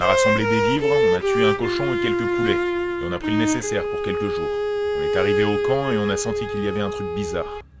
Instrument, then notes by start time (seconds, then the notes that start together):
violin
0.01 C5
0.38 A#4
0.80 A4
1.20 G4
1.61 F4
3.21 D#4
3.61 G#4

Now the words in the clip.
a rassemblé des vivres, on a tué un cochon et quelques poulets, et on a pris le nécessaire pour quelques jours. On est arrivé au camp et on a senti qu'il y avait un truc bizarre.